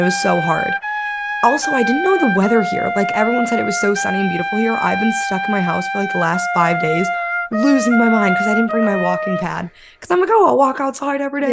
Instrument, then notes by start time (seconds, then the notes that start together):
trumpet
0.00 G5
0.81 G#5
1.61 G5
2.42 F5
3.94 G5
6.32 F5
7.51 D#5
7.90 F5
8.68 D#5